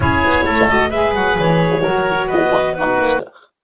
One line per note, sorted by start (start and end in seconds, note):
0.00 0.23 C#4
0.00 0.68 E4
0.00 0.44 G#4
0.00 0.69 C#5
0.23 0.46 B3
0.44 0.92 A3
0.44 0.89 A4
0.68 0.91 F#4
0.68 0.90 D#5
0.89 1.14 G#3
0.89 1.82 G#4
0.89 1.81 B4
0.89 1.13 E5
1.14 1.37 F#3
1.14 1.37 F#5
1.38 1.84 E3
1.38 2.29 C#5
1.82 2.29 F#3
1.82 2.74 F#4
1.82 2.26 A#4
2.26 2.97 B3
2.26 2.72 B4
2.26 2.74 D#5
2.74 3.19 D#4
2.74 3.19 F#4
2.74 3.19 B4
2.98 3.19 A#3